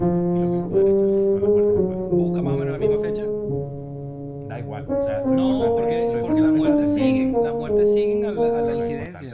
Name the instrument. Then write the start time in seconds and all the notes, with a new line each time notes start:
tuba
0.00 F3
0.72 G3
1.40 G#3
1.76 F#3
2.10 F3
2.43 C#3
2.80 G#3
3.49 C#3
4.88 C#4
5.24 C4
5.59 A#3
6.28 D#4
6.64 D4
6.98 C4
7.33 A#3
7.67 G#3
8.36 A#3